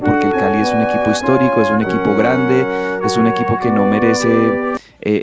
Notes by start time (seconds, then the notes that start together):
0.00 D4 F#4 A4 F#5
0.32 C#4 G#5
0.60 B3 D5
1.21 C#4 F4 C#5
1.80 F#3 C#4 A#4 F#5
3.00 F#4 C#5
3.60 B3 B4 D5
4.20 G4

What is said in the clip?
porque el Cali es un equipo histórico, es un equipo grande, es un equipo que no merece eh,